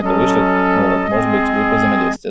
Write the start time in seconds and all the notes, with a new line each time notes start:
0.00 F#3 C#4 A4 D#5
1.10 G#3 C4 G#4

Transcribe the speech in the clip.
это вышлет. Вот, может быть, вы повзаимодействуете,